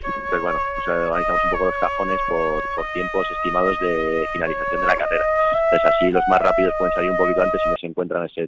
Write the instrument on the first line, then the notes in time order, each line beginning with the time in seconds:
flute
0.03 C#5
1.12 D#5
1.53 C#5
2.77 D#5
4.44 C#5
5.01 D#5
5.53 E5
6.12 F#5
6.39 E5
6.67 D#5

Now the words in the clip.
pues bueno pues organizamos un poco los cajones por, por tiempos estimados de finalización de la carrera. Entonces así los más rápidos pueden salir un poquito antes y no se encuentran ese